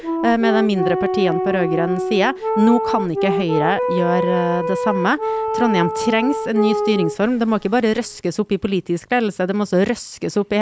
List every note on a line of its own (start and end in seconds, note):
0.00 0.34 E4
0.37 0.69 G4
0.69 2.38 F#4
2.38 3.06 A4
3.10 3.44 G4
3.45 3.74 A4
3.74 5.10 B4
5.16 6.50 A4
6.50 7.18 G#4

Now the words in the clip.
eh, med de mindre partiene på rød-grønn side. Nå kan ikke Høyre gjøre eh, det samme. Trondheim trengs en ny styringsform. Det må ikke bare røskes opp i politisk ledelse, det må også røskes opp i